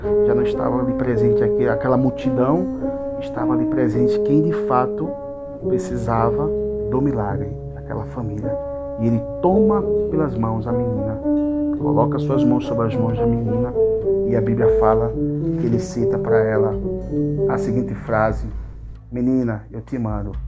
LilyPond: \new Staff \with { instrumentName = "tuba" } { \time 4/4 \tempo 4 = 107 gis4 c'4 gis4 cis'4 | c'4 cis'4 dis'4 gis4~ | gis4 cis'4 fis4 gis4~ | gis4 cis2 cis'4~ |
cis'4 a8 gis8 fis4 b8 cis'8 | d'4 d4 d'8 cis'8 b8 ais8 | b8 a8 g4 a4 d8 e8 | fis8 g8 a8 g8 fis8 d8 g4 | }